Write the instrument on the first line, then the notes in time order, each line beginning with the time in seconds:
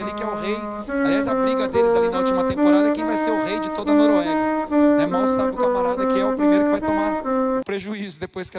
bassoon
0.00 G#3
0.87 C#4
1.26 C4
1.72 A#3
2.12 C4
2.55 D4
2.97 D#4
3.85 D4
4.24 D#4
4.69 D4
5.09 C4
5.55 B3
5.95 C4
6.37 D4
6.80 D#4
7.23 C4